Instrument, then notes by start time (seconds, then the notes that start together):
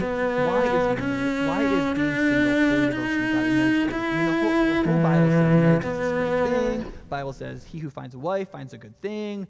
cello
0.00 B3
0.99 C#4
1.96 D4
2.91 D#4
3.91 E4
4.85 E3
5.82 B3